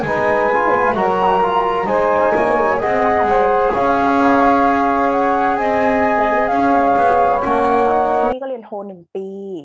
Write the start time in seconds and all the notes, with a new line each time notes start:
0.00 G#3 D#4 B4 G#5
0.52 F4
0.94 F#3 F#4 A#4 A#5
1.42 F4
1.85 G#3 D#4 C5 G#5
2.33 A#3 C#5
2.77 G#4 D#5 F#5
2.85 C4
3.23 G#3 C5
3.72 C#4 C#5 F5
5.11 F#5
5.56 C4 D#5 G#5
6.47 C#4 C#5 F5
6.96 B3
7.41 A#3 C#4 F#5
7.86 D#4